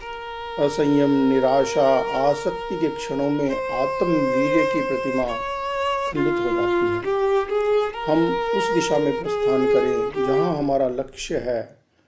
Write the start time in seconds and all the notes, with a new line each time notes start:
0.00 A#4
3.49 C5
5.27 C#5
6.15 F4
7.04 G4
7.49 G#4
7.93 A#4
9.23 G#4
10.14 G4